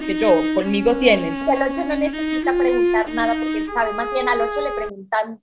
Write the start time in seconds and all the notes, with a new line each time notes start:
0.00 D#4
0.63 C#4
2.13 D#4
2.43 F4
3.07 D#4
3.67 G#4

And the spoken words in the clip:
que yo, conmigo tienen. El 8 no necesita preguntar nada porque él sabe, más bien al 8 le preguntan